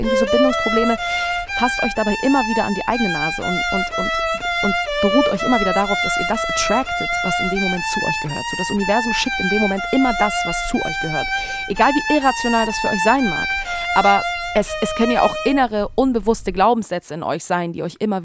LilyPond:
\new Staff \with { instrumentName = "violin" } { \time 4/4 \tempo 4 = 123 c''8 d''8 e''4 f''4 g''4 | a''2 g''4 f''4 | e''4 f''4 d''4 e''4 | f''4 e''4 f''4. g''8 |
a''4 ais''4 a''4 g''4 | f''2 g''2 | a''4 ais''4 a''4 g''4 | f''2 dis''2 | }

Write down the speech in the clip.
irgendwie so Bindungsprobleme, fasst euch dabei immer wieder an die eigene Nase und, und, und, und beruht euch immer wieder darauf, dass ihr das attractet, was in dem Moment zu euch gehört. So das Universum schickt in dem Moment immer das, was zu euch gehört. Egal wie irrational das für euch sein mag. Aber es, es können ja auch innere, unbewusste Glaubenssätze in euch sein, die euch immer